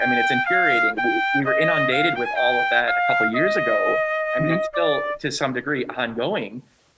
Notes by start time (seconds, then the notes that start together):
0.00 G5
0.45 F5
0.96 G5
1.44 D#5
1.91 F5
2.15 G5
2.24 G#5
2.35 G5
2.86 F5
3.32 D#5
4.73 D5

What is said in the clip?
I mean, it's infuriating. We, we were inundated with all of that a couple years ago. I mean, Mhm. it's still to some degree ongoing.